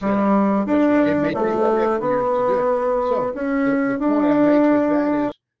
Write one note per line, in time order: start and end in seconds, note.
0.01 0.65 G3
0.65 1.32 D4
1.34 2.00 A3
2.00 3.33 B3
3.34 3.99 C#4
3.99 5.32 D4